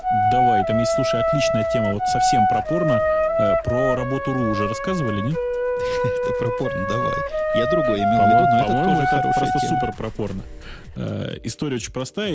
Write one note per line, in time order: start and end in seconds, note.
0.00 0.62 F#5
0.62 1.95 E5
1.96 2.62 F#5
2.63 3.28 D#5
3.28 3.61 E5
3.63 3.96 D#5
3.97 5.30 C#5
5.32 6.62 B4
6.62 7.28 C#5
7.29 7.96 D#5
7.96 8.63 F5
8.63 9.96 F#5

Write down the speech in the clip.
Давай, там есть, слушай, отличная тема, вот совсем про порно. Э, про работу РУ уже рассказывали, нет? Это пропорно, давай. Я другое имел в виду, но это тоже это просто тема. супер пропорно. Э, история очень простая.